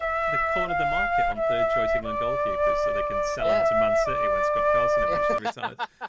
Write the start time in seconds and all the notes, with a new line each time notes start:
0.00 E5
0.67 F5
1.35 E5
2.03 D5
3.38 E5
4.05 D5